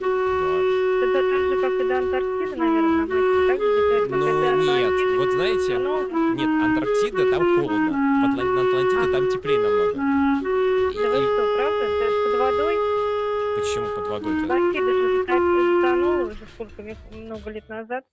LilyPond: \new Staff \with { instrumentName = "clarinet" } { \time 4/4 \tempo 4 = 118 fis'1~ | fis'4 e'4 fis'4 gis'4 | fis'1 | e'8 dis'4 gis'8 fis'8 f'8 dis'8 cis'8~ |
cis'8 fis'2 gis'4 cis'8~ | cis'8 fis'4 gis'2~ gis'8~ | gis'1 | dis'8 f'8 fis'4 f'2 | }